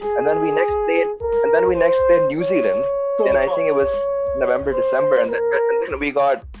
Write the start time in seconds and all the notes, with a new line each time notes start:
0.00 G#4
1.20 A#4
1.74 C5
2.37 C#5
4.70 C5
5.28 A#4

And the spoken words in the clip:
and then we next played and then we next played New Zealand. and I think it was November, December, and then, and then we got